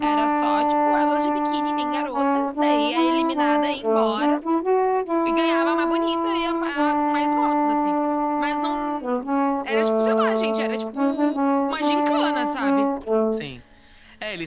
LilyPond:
\new Staff \with { instrumentName = "saxophone" } { \time 4/4 \tempo 4 = 143 d'1~ | d'4 cis'4 d'4 e'4 | d'4 a4 d'8 e'8 fis'4 | e'1 |
d'1~ | d'4. b8 cis'4 a4~ | a2 cis'8 d'8 cis'4 | d'2 cis'4 a4 | }